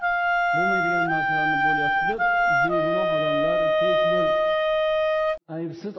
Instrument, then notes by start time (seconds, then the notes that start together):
clarinet
0.00 F5
1.06 G5
2.17 F5
2.69 D#5